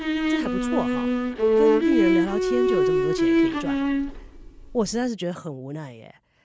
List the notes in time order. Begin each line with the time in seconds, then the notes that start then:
0.00 D#4
0.43 B3
1.38 A3
1.80 E4
2.28 F#4
3.18 E4
3.53 D4
3.63 C#4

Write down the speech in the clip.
这还不错哈，跟病人聊聊天就有这么多钱可以赚。我实在是觉得很无奈耶。